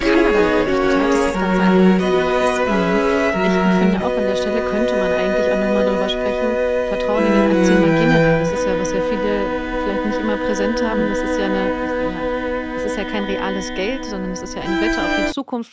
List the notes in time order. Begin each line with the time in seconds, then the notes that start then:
0.00 C#4 E4 G#4 C#5
0.33 B3 D#4
0.66 A#3 C#4 F#4
1.01 G#4
1.33 F#3 F#4 A#4
1.99 B3 B4 D#5
2.66 C#4 G#4 E5
3.31 F#3 F#4 A#4
3.97 B4 D#5
4.03 B3
7.14 G3 E4 E5
7.50 F#3 F#5
7.81 E3 G5
8.50 B3 D#4 F#5
14.64 E4 G5
14.99 D4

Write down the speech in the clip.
keiner damit gerechnet hat, dass das Ganze einfach eine Nullnummer ist. Mhm. Ich finde auch an der Stelle könnte man eigentlich auch nochmal darüber sprechen, Vertrauen in den Aktien mal generell. Das ist ja, was ja viele vielleicht nicht immer präsent haben. Mhm. Das ist ja eine, ja, es ist ja kein reales Geld, sondern es ist ja eine Wette auf die Zukunft.